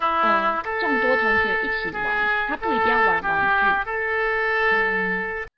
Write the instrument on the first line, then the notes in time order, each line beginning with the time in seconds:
oboe
0.00 E4
0.64 A4
1.92 G#4
2.61 A4
3.22 G4
3.85 A4